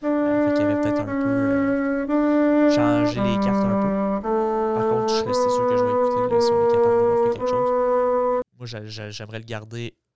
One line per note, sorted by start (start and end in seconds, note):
0.02 1.05 D4
1.05 2.07 C#4
2.07 3.12 D4
3.16 4.21 G3
4.22 5.25 A3
5.25 6.29 B3
6.29 7.34 A#3
7.38 8.42 B3